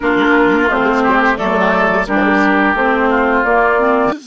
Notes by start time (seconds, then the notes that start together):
0.00 A#3 D4 F4 A#4
0.70 A3 C4 C5
1.03 G4
1.36 F#3 A3 A4 D5
2.06 G3 D4 G4 A#4
2.73 A3 C4 C5
3.09 F4
3.44 A#3 D5
3.79 C4